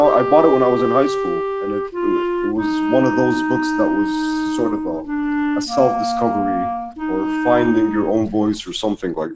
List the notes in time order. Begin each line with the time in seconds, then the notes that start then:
0.00 G4
1.92 F4
2.54 D#4
5.04 D4
5.65 A#3
6.96 D#4